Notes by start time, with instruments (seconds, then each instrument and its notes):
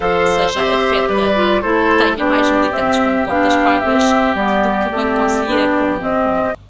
0.00 bassoon F3, clarinet A4, oboe C5, flute F5
0.53 bassoon C4, clarinet G4, flute E5
1.07 bassoon G3, oboe B4, flute D5
1.35 clarinet F4
1.61 bassoon A3, clarinet E4, oboe A4, flute C5
2.16 bassoon B3, clarinet D4, oboe G4, flute D5
2.71 bassoon C4, clarinet C4, flute E5
3.28 bassoon B3, clarinet D4, flute F5
3.80 clarinet C4, bassoon C4, flute E5
4.34 bassoon G3, clarinet B3, flute D5
4.91 bassoon A3, clarinet C4
5.46 bassoon B3, clarinet D4
5.98 clarinet C4, bassoon C4, flute D#5